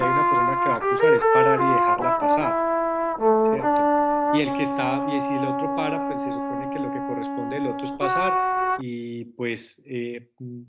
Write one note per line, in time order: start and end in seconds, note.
0.00 0.80 F4
0.80 0.99 G4
0.99 1.19 A#4
1.20 1.58 A4
1.58 1.98 F4
2.01 2.20 E4
2.20 2.40 D4
2.40 3.18 E4
3.18 3.58 A3
3.62 4.41 D4
4.41 8.00 C#4
8.00 8.80 F#4